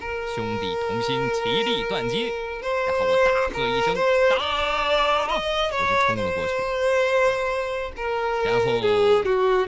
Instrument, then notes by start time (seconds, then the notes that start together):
violin
0.00 A#4
2.62 C5
3.53 A#4
3.94 C5
4.40 D5
5.29 D#5
5.71 C#5
6.15 C5
7.96 A#4
8.81 G#4
9.25 F#4